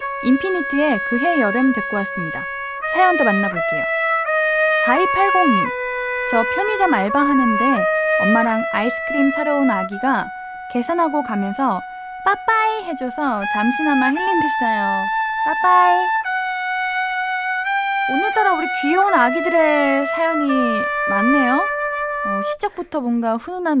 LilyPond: \new Staff \with { instrumentName = "trumpet" } { \time 4/4 \tempo 4 = 85 cis''1 | dis''4 e''4 dis''4 cis''4 | b'2 cis''4 dis''4 | e''2 fis''2~ |
fis''2. gis''4 | a''2. fis''4~ | fis''4 g''4 fis''4 e''4~ | e''4 d''2. | }